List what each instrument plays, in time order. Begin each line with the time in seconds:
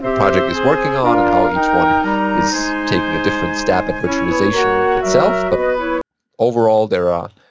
0.00 bassoon C4, clarinet G4, oboe C5, flute E5
0.52 clarinet G#4, flute G#5
1.01 bassoon D4, clarinet F4, oboe A#4, flute F5
1.51 clarinet D#4, bassoon D#4, flute G5
2.03 bassoon G3, flute A#5
2.52 bassoon G#3, oboe C5, flute G#5
4.03 bassoon C#4, clarinet E4, oboe C#5
4.27 bassoon B3
4.51 bassoon A#3, clarinet F#4, flute F#5
5.01 bassoon F#3, oboe A#4, flute E5
5.50 bassoon B3, oboe B4, flute D#5
5.78 clarinet E4, flute C#5